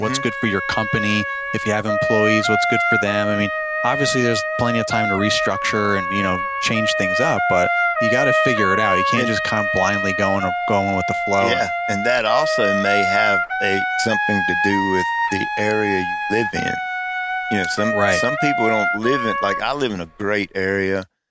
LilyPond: \new Staff \with { instrumentName = "trumpet" } { \time 4/4 \tempo 4 = 98 cis''2. dis''4 | f''4 dis''2. | f''8 dis''8 cis''2 dis''4 | f''4 dis''4 cis''4 dis''4~ |
dis''4 f''2. | dis''4 f''4 fis''4 gis''4 | ais''4 gis''2 fis''4~ | fis''4 dis''4 f''4 cis''4 | }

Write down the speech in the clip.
What's Mhm. good for your company? If you have employees, what's good for them? I mean obviously there's plenty of time to restructure and you know change things up but you got to figure it out you can't And- just kind of blindly going going with the flow Yeah, and that also may have a something to do with the area you live in. You know, some Right. some people don't live in like I live in a great area